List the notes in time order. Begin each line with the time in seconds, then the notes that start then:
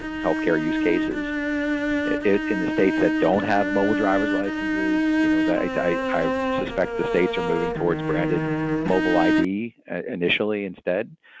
0.00 D#4
1.12 D4
2.21 D#4
3.34 D4
4.44 D#4
5.55 C4
6.67 A#3
7.75 D#3
8.91 D#4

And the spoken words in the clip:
healthcare use cases. It, in the states that don't have mobile driver's licenses, you know, that I, I suspect the states are moving towards branded mobile ID uh, initially instead.